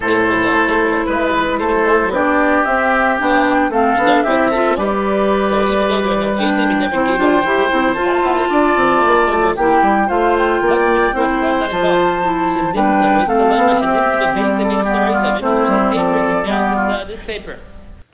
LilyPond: <<
  \new Staff \with { instrumentName = "flute" } { \time 4/4 \tempo 4 = 113 c''2 b'4 c''4 | d''4 e''4 g''4 f''4 | e''4 d''2. | g''2. a''4~ |
a''2 g''4 f''8 g''8~ | g''2 a''2 | g''4 f''4 e''4 d''4~ | d''4 c''4 d''2 | }
  \new Staff \with { instrumentName = "oboe" } { \time 4/4 a'2 b'4 a'4 | g'2. a'4 | g'8 a'8 b'2.~ | b'4 c''2. |
d''2 g'4 c''4 | d''4 c''2. | b'4 a'4 g'4. a'8 | g'8 f'8 e'4 a'4 g'8 f'8 | }
  \new Staff \with { instrumentName = "clarinet" } { \time 4/4 e'1 | d'4 c'4 d'4 c'8 d'8 | e'8 f'8 g'2. | d'4 e'8 f'8 g'8 e'8 f'4~ |
f'2 e'4 f'4~ | f'4 e'4 f'4 e'4 | d'4 c'2. | b4 c'2 b4 | }
  \new Staff \with { instrumentName = "bassoon" } { \time 4/4 a,4 a4 gis4 a4 | b4 c'4 b4 a8 b8 | c'4 g2.~ | g4 c'8 d'8 e'8 c'8 f'8 e'8 |
d'8 c'8 ais8 a8 ais8 g8 a4 | ais4 c'4 f2 | g4 a8 b8 c'4 g4~ | g4 a8 g8 f4 g4 | }
>>